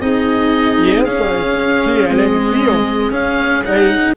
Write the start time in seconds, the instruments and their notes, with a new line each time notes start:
0.00 tuba C4, cello D#4, clarinet G#4, oboe D#5
1.04 tuba C#4, cello C#4, oboe F5
2.08 cello G#3, tuba C4, oboe D#5
3.10 tuba C#4, cello C#4, oboe F5
3.64 cello D#4, oboe F#5